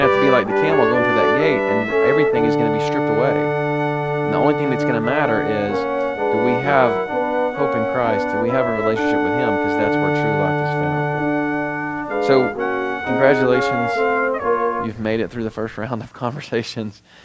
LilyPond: <<
  \new Staff \with { instrumentName = "trumpet" } { \time 4/4 \tempo 4 = 129 d''4 b'8 cis''8 d''4 e''4~ | e''4 fis''2.~ | fis''2~ fis''8. e''8 fis''8.~ | fis''1~ |
fis''2~ fis''16 e''4 fis''8.~ | fis''1~ | fis''2 f''4 fis''4~ | fis''4 f''4.~ f''16 dis''16 cis''4 | }
  \new Staff \with { instrumentName = "horn" } { \time 4/4 b'4 g'4 fis'4 b'4 | a'1~ | a'1~ | a'16 cis''4 b'4 ais'4 b'8.~ |
b'16 cis''4 b'4. a'4~ a'16~ | a'1~ | a'2 b'4 fis'4 | gis'4. ais'8 c''4 ais'4 | }
  \new Staff \with { instrumentName = "trombone" } { \time 4/4 g'4 d'2. | cis'4 d'2.~ | d'1~ | d'16 cis'4 d'4 e'4 d'8.~ |
d'16 cis'4 d'4 e'4 d'8.~ | d'1~ | d'2. cis'4 | dis'4 cis'4 c'4 f'4 | }
  \new Staff \with { instrumentName = "tuba" } { \time 4/4 g4. a8 b8 a8 g4 | a4 d2.~ | d2~ d16 d'4. cis'16~ | cis'16 ais4 gis4 fis4 b8.~ |
b16 ais4 b4 cis'4 d'8.~ | d'4~ d'16 d2~ d8. | d'2 gis4 ais4 | c'4 cis'4 a4 ais4 | }
>>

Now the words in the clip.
to have to be like the camel going through that gate and everything is going to be stripped away. And the only thing that's going to matter is do we have hope in Christ? Do we have a relationship with him because that's where true life is found. So, congratulations. You've made it through the first round of conversations.